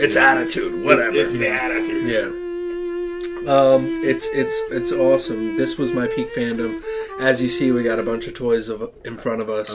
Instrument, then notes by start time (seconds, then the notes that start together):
viola
0.00 E4
0.55 F4
1.61 E4
2.12 F4
3.71 E4
4.20 A4
4.70 F4
5.25 E4
5.77 F4
6.02 A4
6.28 A#4
6.55 E4
6.82 A4
7.08 G4
7.36 F4